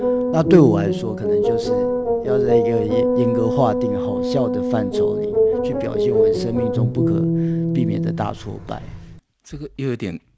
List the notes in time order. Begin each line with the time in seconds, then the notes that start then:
0.00 B3
0.45 E3
0.84 F#3
1.22 G#3
1.43 A#3
1.65 B3
2.05 A#3
2.24 G#3
2.47 A#3
2.88 B3
4.91 G#3
5.33 A3
5.52 B3
5.72 C#4
5.91 G#3
6.13 A3
6.34 F#3
6.55 B3
6.75 B2
6.95 E3